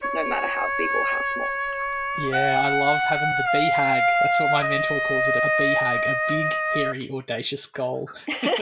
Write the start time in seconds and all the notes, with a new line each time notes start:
0.01 C#5
2.31 F#5
3.46 F5
4.61 D#5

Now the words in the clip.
no matter how big or how small. Yeah, I love having the BHAG. That's what my mentor calls it a BHAG, a big, hairy, audacious goal.